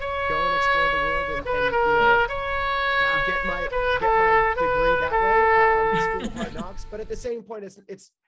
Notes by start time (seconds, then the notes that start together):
0.00 C#5
1.45 B4
1.71 A#4
2.28 C#5
3.71 B4
4.01 A4
4.56 B4
5.11 A4